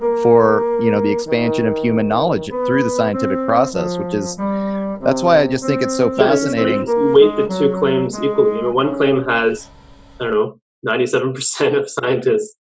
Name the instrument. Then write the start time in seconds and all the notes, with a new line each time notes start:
bassoon
0.00 A#3
1.25 D#3
2.49 B3
3.11 C4
3.72 F3
4.37 G3
4.99 C3
5.61 C4
6.26 C#4
6.55 C4
6.86 A#3
7.20 G#3
7.48 F#3
8.12 G#3
8.76 C#3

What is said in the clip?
for you know the expansion of human knowledge through the scientific process, which is that's why I just think it's so fascinating. Yeah, you weight the two claims equally. I mean, one claim has, I don't know, 97% of scientists.